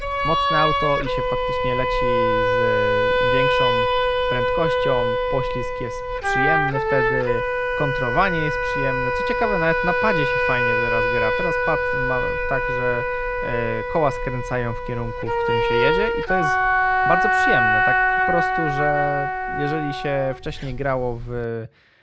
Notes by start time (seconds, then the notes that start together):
0.00 C#5
1.04 B4
6.22 G4
6.72 A4
7.25 B4
15.26 A#4
16.26 F#4